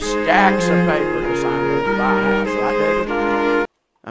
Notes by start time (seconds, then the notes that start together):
0.00 G#3 D#4 G#4 C5
0.32 G3
0.58 F3 F4
0.91 D#3
1.24 C#3 A#4
1.83 G3 D#4 A#4
2.45 G#3 G#4 C5
3.06 D4 F4 A#4